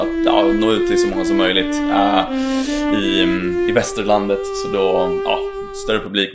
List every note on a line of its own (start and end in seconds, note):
0.00 0.74 E4
0.74 1.12 F4
1.14 1.52 E4
1.52 2.26 D4
2.26 2.64 C4
2.65 3.02 D4
3.02 3.40 E4
3.41 3.79 F4
3.81 6.06 G4